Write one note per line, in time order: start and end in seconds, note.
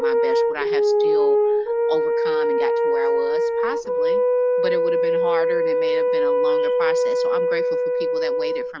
0.00 0.55 A#4
0.58 1.66 G#4
1.66 3.84 A#4
3.85 8.76 B4